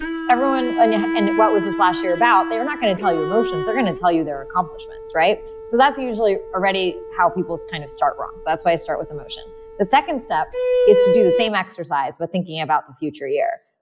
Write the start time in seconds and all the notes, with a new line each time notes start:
0.00 E4
3.01 F#4
3.98 A4
10.53 B4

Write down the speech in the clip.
Everyone, and, and what was this last year about? They're not going to tell you emotions. They're going to tell you their accomplishments, right? So that's usually already how people kind of start wrong. So that's why I start with emotion. The second step is to do the same exercise, but thinking about the future year.